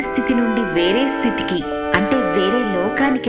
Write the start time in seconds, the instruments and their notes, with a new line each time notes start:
0.00 bassoon E4, clarinet G4, oboe B4, flute G5
0.39 clarinet F#4
0.77 bassoon C#4, clarinet E4, oboe A4
1.58 bassoon D4, clarinet A4, oboe D5, flute F#5